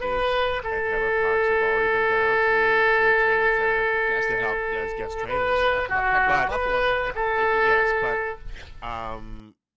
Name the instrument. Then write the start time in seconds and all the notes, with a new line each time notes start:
oboe
0.00 B4
0.63 A4
5.28 B4
5.88 F#4
6.50 B4
7.15 A4